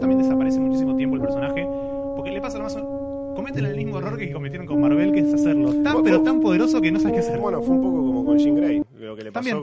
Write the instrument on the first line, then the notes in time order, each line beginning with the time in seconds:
tuba
0.00 C4
1.19 C#4
3.54 C#3
4.70 D4
5.88 D#4
7.07 A#3
7.65 C4
8.24 D4